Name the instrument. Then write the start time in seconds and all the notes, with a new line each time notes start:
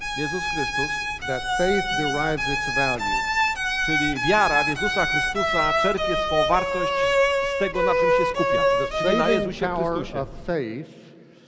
violin
0.00 G#5
1.21 F#5
2.37 G#5
2.99 A5
3.55 F#5
4.16 G#5
4.75 F#5
5.35 E5
5.97 D#5
6.54 C#5
7.74 B4
8.34 C#5
8.90 D#5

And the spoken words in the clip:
Jezus Chrystus, that faith derives its value. czyli wiara w Jezusa Chrystusa czerpie swą wartość z tego, na czym się skupia, The czyli na Jezusie Chrystusie. of faith